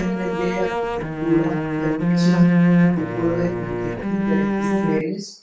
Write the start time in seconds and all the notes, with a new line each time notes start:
0.00 A#3
1.01 D#3
2.00 F3
2.97 A#2
4.02 G3